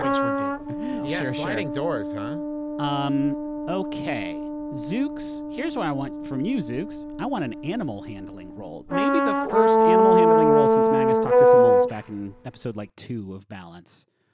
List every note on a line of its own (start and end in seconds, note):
0.00 0.59 C#4
0.59 8.90 D4
8.90 9.49 C#4
9.50 11.27 A3
11.27 11.87 B3